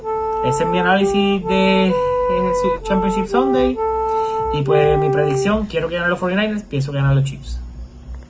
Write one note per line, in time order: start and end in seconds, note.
0.00 0.92 A4
0.92 1.38 G4
1.40 1.86 A4
1.87 2.79 B4
2.80 3.26 A4
3.26 3.72 G4
3.72 4.62 A4
4.62 5.55 G4